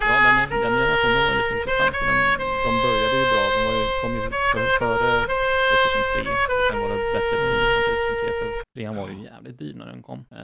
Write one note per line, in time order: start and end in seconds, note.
0.00 0.47 G#4
0.50 1.66 A#4
1.66 1.90 C5
1.92 2.38 C#5
2.38 4.30 C5
4.31 4.55 C#5
4.55 4.79 C5
4.80 5.28 A#4
5.28 6.24 C5
6.24 6.48 C#5
6.48 6.72 B4
6.72 8.64 A#4